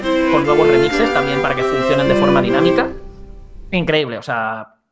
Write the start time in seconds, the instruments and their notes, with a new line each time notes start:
0.00 cello C4, viola E4, violin C5
0.24 violin B4
0.44 cello A3, viola F4, violin A4 F5
0.90 cello B3, viola D4, violin G4
1.12 viola G4
1.57 cello C4, violin E5
1.80 violin C5
1.99 viola F4, violin D5
2.05 cello G3
2.23 violin B4
2.44 cello C3, viola E4, violin G4 C5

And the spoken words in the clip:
con nuevos remixes también para que funcionen de forma dinámica. Increíble, o sea,